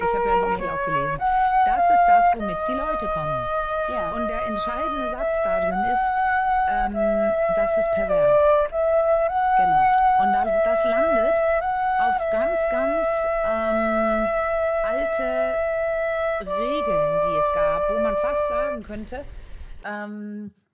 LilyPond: \new Staff \with { instrumentName = "flute" } { \time 4/4 \tempo 4 = 102 ais'4 cis''4 fis''4 f''4 | dis''1~ | dis''8. e''4 fis''2 e''16~ | e''4.~ e''16 d''4 e''4 fis''16~ |
fis''4.~ fis''16 e''2 fis''16~ | fis''8. e''2.~ e''16~ | e''1 | d''1 | }